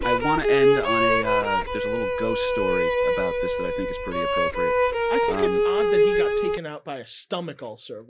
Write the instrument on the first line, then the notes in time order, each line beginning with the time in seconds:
violin
0.02 B4
0.20 A#4
0.42 G#4
0.83 C#5
1.23 B4
1.43 A#4
1.66 B4
4.11 C#5
4.54 B4
4.92 A#4
5.35 G#4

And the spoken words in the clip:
I want to end on a uh, there's a little ghost story about this that I think is pretty appropriate. I think it's Um, odd that he got taken out by a stomach ulcer of